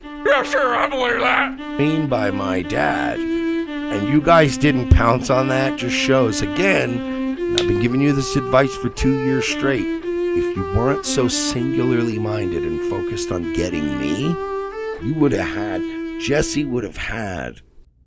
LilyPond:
\new Staff \with { instrumentName = "viola" } { \time 4/4 \tempo 4 = 114 d'2 c'4 d'4 | c'4 d'4 e'4 d'4 | c'2 d'4 c'4 | d'4 c'4 f'4 g'4~ |
g'4 a'4 d'8 e'8 f'4 | g'4 c'8 d'8 e'4 f'4~ | f'4. e'8 d'4 g'4 | a'8 e'2.~ e'8 | }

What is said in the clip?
yeah, sure, I believe that. mean by my dad. And you guys didn't pounce on that just shows again, and I've been giving you this advice for two years straight. If you weren't so singularly minded and focused on getting me, you would have had, Jesse would have had,